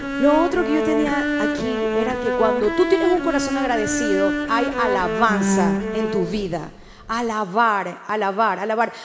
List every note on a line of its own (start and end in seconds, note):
0.00 0.53 C#4
0.54 1.07 A3
1.09 1.57 D4
1.57 2.10 A3
2.10 2.63 B3
2.65 3.17 E4
3.17 3.70 C#4
3.72 4.48 D4
4.48 4.72 C#4
4.72 4.98 B3
5.01 5.27 A3
5.27 5.80 G3
5.80 6.32 A3